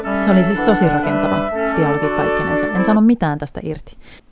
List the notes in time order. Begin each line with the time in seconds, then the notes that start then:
0.00 G3 C#4 A4 E5
0.32 F#3
0.52 E3 D4 F#5
0.78 D3
1.01 G3 B4 E5
1.49 A3 C#4 A4
1.73 D5
1.98 D3 F#4
2.48 D4
2.73 C4 E4